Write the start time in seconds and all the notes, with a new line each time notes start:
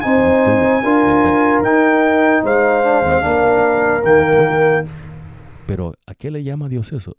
0.00 C4 D#4 C5 G#5
0.83 D4 F4 A#4
1.61 D#4 G5
2.43 G#3 C5 F5
2.83 D4
3.03 C4
3.20 A#3 D4 A#4
4.02 D#3 A#3 G5